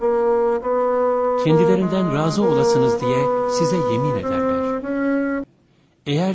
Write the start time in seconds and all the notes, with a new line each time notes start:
0.00 A#3
0.61 B3
1.47 A#3
1.80 G#3
2.40 A#3
2.99 B3
4.21 C4
4.81 C#4